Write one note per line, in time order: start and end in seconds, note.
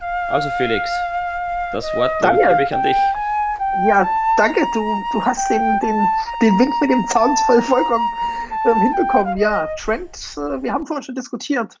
0.00 1.78 F5
1.79 2.24 D#5
2.25 2.69 F5
2.71 3.13 G5
3.13 3.57 G#5
3.58 4.02 G5
4.02 4.46 A5
4.46 5.35 A#5
5.36 5.80 G5
5.80 6.24 A5
6.25 7.14 A#5
7.14 7.57 A5
7.57 8.46 A#5
8.49 8.92 A5
8.92 9.24 G5
9.24 9.35 F5
9.36 9.80 D#5